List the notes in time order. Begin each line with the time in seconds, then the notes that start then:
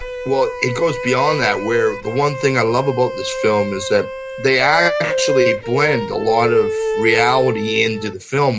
0.00 B4
2.02 C5
4.59 D5
5.08 C5
5.62 A#4
6.12 A4